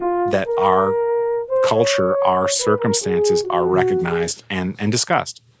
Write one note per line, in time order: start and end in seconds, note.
0.00 0.39 F4
0.45 1.48 A#4
1.48 1.69 C5
1.69 2.55 C#5
2.59 2.78 B4
2.78 3.00 A#4
3.01 3.43 G#4
3.43 4.06 F#4
4.06 4.28 G#4